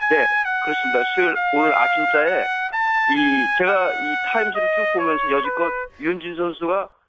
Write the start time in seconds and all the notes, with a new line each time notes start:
0.00 G#5
0.44 F#5
1.34 F5
2.25 F#5
2.72 A5
3.15 G#5
3.65 F#5
4.54 D#5
4.98 C#5
5.43 B4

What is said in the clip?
네, 그렇습니다. 수요일 오늘 아침자에 이 제가 이 타임스를 쭉 보면서 여지껏 유현진 선수가